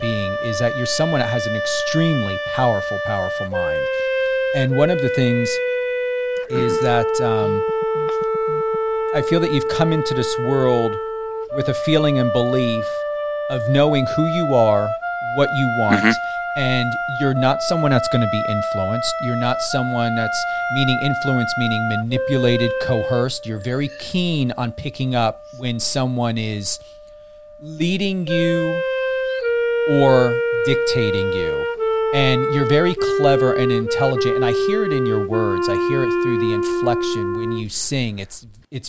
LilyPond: \new Staff \with { instrumentName = "clarinet" } { \time 4/4 \tempo 4 = 51 d''2. c''4 | b'4. a'2~ a'8~ | a'4.~ a'16 d''2 e''16~ | e''8. f''2 e''4~ e''16~ |
e''8. f''2 c''4 d''16~ | d''1 | c''4 ais'2 a'4 | g'8. ais'16 g'4 f'2 | }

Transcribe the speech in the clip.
being is that you're someone that has an extremely powerful, powerful mind. And one of the things is that um, I feel that you've come into this world with a feeling and belief of knowing who you are, what you want, mm-hmm. and you're not someone that's going to be influenced. You're not someone that's meaning influence, meaning manipulated, coerced. You're very keen on picking up when someone is leading you or dictating you. And you're very clever and intelligent. And I hear it in your words. I hear it through the inflection when you sing. It's it's